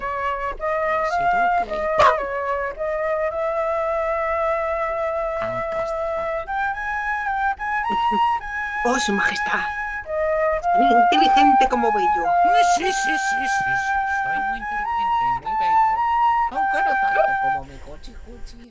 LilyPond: \new Staff \with { instrumentName = "flute" } { \time 4/4 \tempo 4 = 109 cis''4 dis''4 f''4 dis''4 | cis''4 dis''4 e''2~ | e''2.~ e''8. g''16~ | g''16 gis''4 g''8 gis''8 ais''4 gis''8.~ |
gis''2~ gis''16 dis''4 f''8.~ | f''16 g''4 gis''4 f''4 g''8.~ | g''2~ g''8 gis''8 ais''4 | a''4 ais''4 g''2 | }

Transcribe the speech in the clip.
Cogeré a ese duque y ¡pam! Ancas de rana. Oh, su majestad. Es tan inteligente como bello. Sí, sí, sí, sí, sí. Soy muy inteligente y muy bello. Aunque no tanto como mi cochi cuchi.